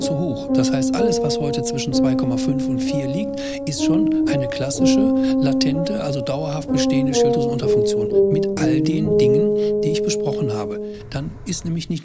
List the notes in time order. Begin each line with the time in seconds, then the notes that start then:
0.00 C#4
0.48 C4
0.95 A#3
1.91 C4
2.86 C#4
3.78 D#4
4.27 C#4
4.78 C4
5.72 C#4
6.68 C4
7.11 A#3
7.61 G#3
8.11 G3
8.56 D#3
9.04 G#3